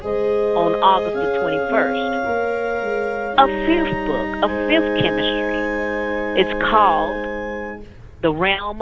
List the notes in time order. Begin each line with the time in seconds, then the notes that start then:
0.00 G#3 G#4 C5 D#5
1.13 C#4 C#5 F5
1.67 C4
2.24 A#3 A#4
2.81 G#3
3.33 G3 D#4 A#5
4.46 G#3 C5 G#5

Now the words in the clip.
on August the 21st. A fifth book, a fifth Kemetstry. It's called The Realm